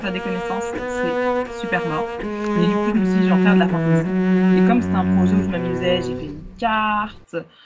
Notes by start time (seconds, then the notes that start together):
0.00 A#3
0.78 B3
1.46 A#3
2.22 G#3
2.95 F#3
3.71 E3
4.04 F#3
4.77 F#2
5.51 B2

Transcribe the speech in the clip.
tu as des connaissances, c'est super mort. Et du coup, je me suis dit, je vais en faire de la fantaisie. Et comme c'était un projet où je m'amusais, j'ai fait une carte,